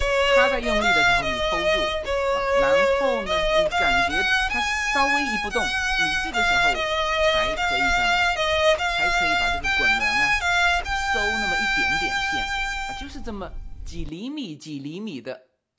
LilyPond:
\new Staff \with { instrumentName = "violin" } { \time 4/4 \tempo 4 = 147 cis''4. dis''8 f''4 dis''4~ | dis''4 cis''2. | dis''4 f''4 fis''4 gis''4~ | gis''4. fis''2 f''8~ |
f''8 dis''2 f''4.~ | f''8 dis''4 f''2 g''8~ | g''8 gis''4 f''4 g''4.~ | g''1 | }